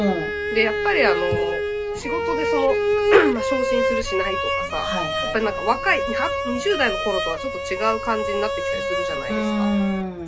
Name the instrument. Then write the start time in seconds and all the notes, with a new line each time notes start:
violin
0.00 G#4
2.02 A#4
2.68 G#4
3.36 C5
4.04 C#5
4.70 D#5
5.39 C#5
6.70 D#5
7.36 C#5